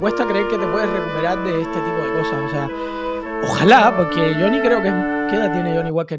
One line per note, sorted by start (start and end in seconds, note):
0.00 0.57 A#3
0.00 1.09 F4
0.00 0.56 A#4
0.00 1.61 D5
0.57 1.07 A3
0.57 1.60 B4
1.07 1.61 G#3
1.07 3.76 E4
1.60 2.69 A3
1.60 2.68 A4
1.60 2.68 C#5
2.68 3.23 G#3
2.68 3.21 B4
2.68 3.22 B4
3.21 3.50 A3
3.21 5.89 A4
3.21 3.76 C#5
3.51 3.75 G3
3.75 4.02 F#3
3.75 4.03 A3
3.75 4.30 D5
4.05 4.29 D3
4.05 4.56 D4
4.29 4.82 A3
4.29 4.83 E5
4.56 4.83 C#4
4.83 5.90 D3
4.83 5.90 D4
4.83 5.90 F#5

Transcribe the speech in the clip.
cuesta creer que te puedes recuperar de este tipo de cosas. O sea, ojalá, porque Johnny creo que es. ¿Qué edad tiene Johnny Walker?